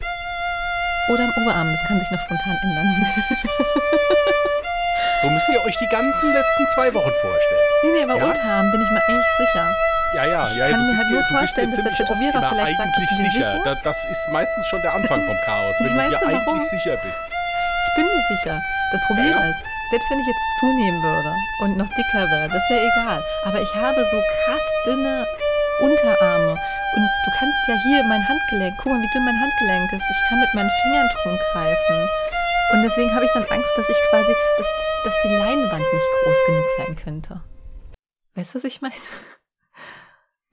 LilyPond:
\new Staff \with { instrumentName = "violin" } { \time 4/4 \tempo 4 = 52 f''2 g''4 d''4 | f''4 e''4 d''4 e''4~ | e''4 fis''4 g''2 | e''2. f''4 |
g''4 a''2 g''8 f''8 | dis''2 d''4 g''4~ | g''4 gis''4 g''8 f''8 dis''4 | f''8 dis''8 d''4 dis''4 c''4 | }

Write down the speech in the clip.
Oder am Oberarm, das kann sich noch spontan ändern. So müsst ihr euch die ganzen letzten zwei Wochen vorstellen. Nee, nee, aber ja? Unterarm bin ich mir eigentlich sicher. Ja, ja, ich ja. Ich kann mir halt nur vorstellen, dass der Tätowierer vielleicht eigentlich sagt, sicher. sicher? Das ist meistens schon der Anfang vom Chaos, wenn du dir eigentlich warum? sicher bist. Ich bin mir sicher. Das Problem ja, ja. ist, selbst wenn ich jetzt zunehmen würde und noch dicker wäre, das ist ja egal. Aber ich habe so krass dünne Unterarme. Und du kannst ja hier mein Handgelenk, guck mal, wie dünn mein Handgelenk ist. Ich kann mit meinen Fingern drum greifen. Und deswegen habe ich dann Angst, dass ich quasi, dass, dass die Leinwand nicht groß genug sein könnte. Weißt du, was ich meine?